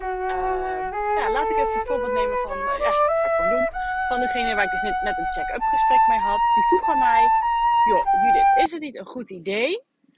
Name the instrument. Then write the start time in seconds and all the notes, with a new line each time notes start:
flute
0.00 F#4
0.91 G#4
1.23 A4
1.85 B4
2.47 C#5
2.79 D5
3.08 E5
3.72 F#5
5.59 A5
6.18 A#5
6.81 A5
7.41 A#5
8.05 G5